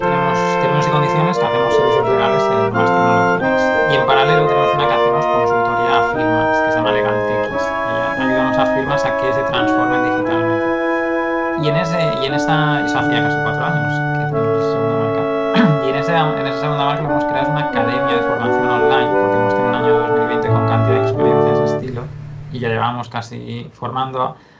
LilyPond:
<<
  \new Staff \with { instrumentName = "clarinet" } { \time 4/4 \tempo 4 = 88 c''2 d''4 e''4 | f''4 g''4 f''8 dis''8 d''8 dis''8 | f''4 g''4 gis''2~ | gis''2 fis''4 gis''4~ |
gis''4 e''4 fis''2~ | fis''4 e''2.~ | e''4 fis''2.~ | fis''2 e''4 d''4 | }
  \new Staff \with { instrumentName = "saxophone" } { \time 4/4 a'2 ais'2 | a'4 c''2 ais'4~ | ais'2 c''4 cis''4 | dis''4 cis''4. b'4.~ |
b'4 a'2.~ | a'1~ | a'2 cis''4 fis'4 | b'4 a'4. g'8 fis'4 | }
  \new Staff \with { instrumentName = "trombone" } { \time 4/4 f'2. g'4 | c'4 dis'4 f'2~ | f'4 dis'2 e'4 | dis'4 e'4 fis'4 e'4~ |
e'2 d'2~ | d'4 cis'2.~ | cis'4 d'4 cis'4 d'4~ | d'2 cis'4 a4 | }
  \new Staff \with { instrumentName = "tuba" } { \time 4/4 f2 ais8 a8 g4 | f4 c'8 ais8 a4 ais4~ | ais4 dis'4 gis4 cis'4 | c'4 cis'4 dis'4 e'4~ |
e'4 cis'4 d'4 d4~ | d4 a2.~ | a4 d'8 cis'8 b8 ais8 b8 a8 | g4 a4 a,4 d4 | }
>>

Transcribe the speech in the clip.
Tenemos términos y condiciones que hacemos servicios legales en nuevas tecnologías. Y en paralelo tenemos una que hacemos consultoría a firmas, que se llama LegalTechis. Y ayudamos a firmas a que se transformen digitalmente. Y en, ese, y en esa. Eso hacía casi cuatro años que tenemos esa segunda marca. Y en esa, en esa segunda marca lo hemos creado es una academia de formación online, porque hemos tenido un año 2020 con cantidad de experiencias de estilo y ya llevamos casi formando